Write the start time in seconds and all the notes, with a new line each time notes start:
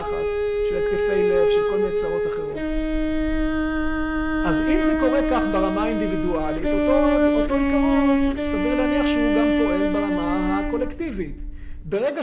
0.00 G#4
2.55 D#4
6.63 D4
7.49 C#4
8.35 D4